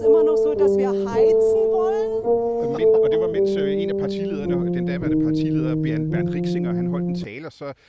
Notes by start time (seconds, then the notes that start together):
0.00 A3
0.55 G3
1.12 A3
2.23 A#3
2.78 A3
3.32 G3
4.44 F3
5.01 D#3
6.10 F3